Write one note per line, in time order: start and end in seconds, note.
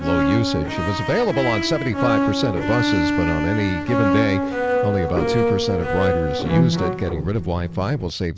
0.00 0.65 C#4
0.67 1.29 D#4
1.29 1.92 E4
1.92 2.57 C#4
2.59 3.86 D4
3.86 4.50 C#4
4.50 5.15 B3
5.18 5.82 A#3
5.82 6.47 B3
6.48 6.76 E3
6.76 7.08 F#3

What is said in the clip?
low usage. It was available on 75% of buses, but on any given day, only about 2% of riders used it. Getting rid of Wi Fi will save